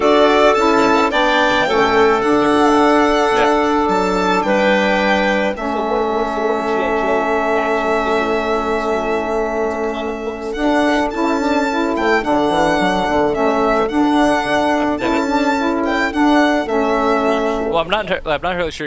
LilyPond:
<<
  \new Staff \with { instrumentName = "violin" } { \time 4/4 \tempo 4 = 108 d''4 a''4 g''2 | fis''2. a''4 | g''2 e''2~ | e''1~ |
e''2. fis''4 | a''4. g''8 fis''2 | e''4 fis''2 a''4~ | a''8 g''8 fis''4 e''2 | }
  \new Staff \with { instrumentName = "clarinet" } { \time 4/4 a'2 d''4 a'4~ | a'1 | b'2 a'2~ | a'1~ |
a'1~ | a'1~ | a'1~ | a'1 | }
  \new Staff \with { instrumentName = "saxophone" } { \time 4/4 fis'4 e'4 d'4 cis'4 | d'1~ | d'2 cis'2~ | cis'1~ |
cis'2. d'4 | e'8 d'8 e'4 d'2 | cis'4 d'2 e'8 d'8 | e'4 d'4 cis'2 | }
  \new Staff \with { instrumentName = "bassoon" } { \time 4/4 d'4 cis'4 b4 a4 | d'2. fis4 | g2 a2~ | a1~ |
a2. d'4 | cis'4. a8 d8 e8 fis8 d8 | a4 d'2 cis'4~ | cis'4 d'4 a2 | }
>>